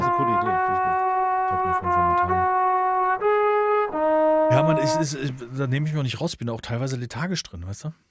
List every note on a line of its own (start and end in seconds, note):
0.00 0.45 F4
0.45 1.82 F#4
1.83 2.28 F4
2.28 3.20 F#4
3.20 3.89 G#4
3.92 5.06 D#4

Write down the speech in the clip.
ist eine coole Idee. Finde ich gut. Sollten wir auf jeden Fall mal teilen. Ja, man, ich, ich, da nehme ich mich auch nicht raus, ich bin auch teilweise lethargisch drin, weißt du?